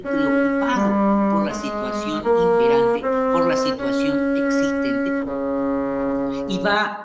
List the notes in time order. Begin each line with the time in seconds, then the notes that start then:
0.04 C#4
0.74 G3
1.48 G#3
2.23 A#3
3.01 C4
3.77 C#4
5.25 C#3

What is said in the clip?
preocupado por la situación imperante, por la situación existente, y va